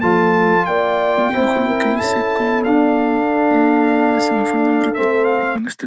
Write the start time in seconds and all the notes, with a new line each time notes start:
0.00 F3 F4 A4 A5
0.65 A#3 D5 G5
1.33 C4 E4 C5
1.67 A#4
1.96 C#4 A4 A5
2.64 D4 F5
4.94 A3 C4 E5
5.24 F5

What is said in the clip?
un, un videojuego que hice con, eh, se me fue el nombre, pero eh, con esta